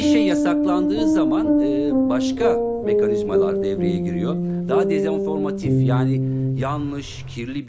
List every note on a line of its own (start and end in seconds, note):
0.00 0.94 D4
0.96 1.43 D#4
1.44 1.90 D4
1.90 2.37 C4
2.39 2.82 A#3
2.82 3.29 G#3
3.30 3.77 G3
3.77 4.69 F3
4.69 5.62 G3
5.64 6.58 C3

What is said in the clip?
şey yasaklandığı zaman e, başka mekanizmalar devreye giriyor. Daha dezenformatif yani yanlış, kirli